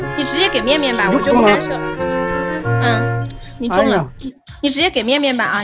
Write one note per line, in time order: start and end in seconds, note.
0.00 0.65 C#3
0.00 0.63 F4
0.00 0.65 G#4
0.00 1.31 C#5
0.63 0.96 F#3
0.63 1.94 F#4
0.63 1.31 A#4
0.96 1.29 F3
1.31 1.96 D#3
1.31 1.63 C5
1.31 1.63 D#5
1.63 1.97 A#4
1.63 1.95 C#5
1.95 2.61 F3
1.95 2.27 C4
1.95 2.62 A4
1.95 2.59 C5
2.31 2.47 C#4
2.47 2.61 D#4
2.59 3.29 A#2
2.59 3.26 C#4
2.59 3.28 F4
2.59 3.24 A#4